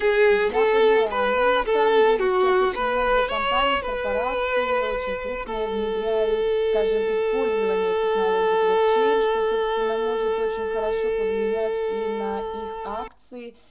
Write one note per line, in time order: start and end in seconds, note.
0.00 0.51 G#4
0.53 1.07 A4
1.11 1.65 B4
1.65 2.19 A4
2.19 2.73 F#4
2.75 3.28 B4
3.28 3.82 C#5
3.82 5.46 B4
5.46 13.08 A4